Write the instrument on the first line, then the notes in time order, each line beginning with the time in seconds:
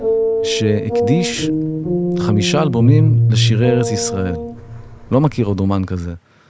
tuba
0.00 A3
0.89 A#3
1.38 D#3
1.84 F3
2.74 A#2
3.62 A#3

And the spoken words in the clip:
שהקדיש חמישה אלבומים לשירי ארץ ישראל. לא מכיר עוד אומן כזה.